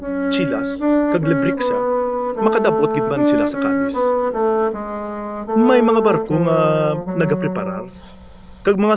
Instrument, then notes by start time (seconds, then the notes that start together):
bassoon
0.00 C#4
0.79 D4
1.22 C#4
1.56 B3
2.35 A3
3.14 D4
3.52 C#4
3.93 B3
4.32 A3
4.72 G#3
5.46 A3
6.29 F3
7.05 F#3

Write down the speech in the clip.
Chilas, kag Lebrixia, makadabot gid man sila sa Cadiz. May mga barko nga nagapreparar. Kag mga